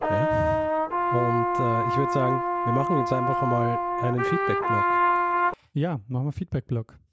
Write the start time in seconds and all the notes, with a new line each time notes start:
0.02 D#4
0.90 F4
4.17 G4
4.63 F4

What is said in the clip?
Ja? Und äh, ich würde sagen, wir machen jetzt einfach mal einen Feedback-Blog. Ja, machen wir Feedback-Blog.